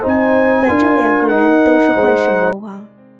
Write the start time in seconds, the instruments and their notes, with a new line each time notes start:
0.00 tuba C4, trombone D#4, horn C5
0.07 trumpet G#5
0.68 tuba D4, trombone F4, horn A#4
1.27 tuba D#4, trombone D#4, trumpet F#5
1.94 tuba G#3, horn C5